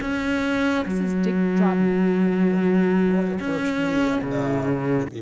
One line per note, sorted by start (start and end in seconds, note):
0.00 0.85 C#4
0.85 3.38 F#3
3.39 4.21 C#4
4.21 5.06 C#3